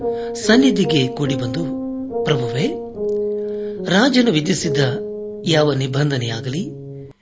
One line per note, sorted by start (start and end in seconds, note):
0.00 0.41 A#3
0.41 0.83 G#3
0.83 1.24 A#3
1.25 2.08 C4
2.10 2.94 A#3
2.94 3.76 G#3
3.76 4.59 F#3
4.62 5.44 G#3
5.44 7.10 C#3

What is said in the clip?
ಸನ್ನಿಧಿಗೆ ಕೂಡಿ ಬಂದು ಪ್ರಭುವೇ, ರಾಜನು ವಿಧಿಸಿದ್ದ ಯಾವ ನಿಬಂಧನೆಯಾಗಲಿ